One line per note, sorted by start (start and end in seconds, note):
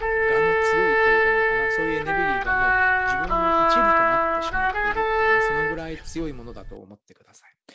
0.00 2.05 A4
2.05 2.45 G4
2.45 3.27 F#4
3.29 4.52 E4
4.52 4.72 F#4
4.73 4.94 G#4
4.95 5.77 A4